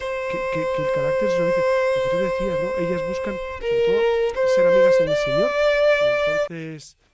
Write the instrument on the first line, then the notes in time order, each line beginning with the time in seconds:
violin
0.00 C5
3.61 A#4
4.35 C5
5.06 D5